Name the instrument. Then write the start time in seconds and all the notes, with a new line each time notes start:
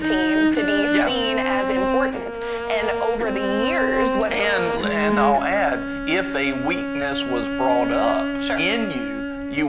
cello
0.00 D#4
0.54 D4
1.07 C4
2.13 A#3
3.22 C4
4.26 A#3
4.82 G#3
5.36 C#4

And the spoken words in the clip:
team to be yeah. seen as important. And over the years, what and the, and I'll add, if a weakness was brought up sure. in you, you